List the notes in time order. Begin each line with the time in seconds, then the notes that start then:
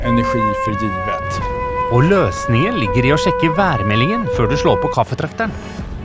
0.03 C5
0.71 C#5
1.40 B4
2.14 C#5
2.84 B4
3.53 C#5
4.24 B4